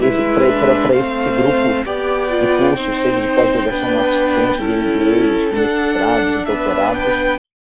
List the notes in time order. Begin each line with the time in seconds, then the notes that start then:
0.00 G#3 E4 B4 E5
0.47 D4
0.92 A3 C4 C5 F5
1.84 B3 G4 D5 G5
2.29 F4
2.75 C4 D#4 C5
3.69 B3 D4 B4
4.58 C#4 E4 A4
5.54 D4 F#5
6.45 B3 B4 E5
6.93 G5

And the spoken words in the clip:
esse para esse grupo de cursos, seja de pós-graduação lato sensu, de MBAs, de mestrados e doutorados,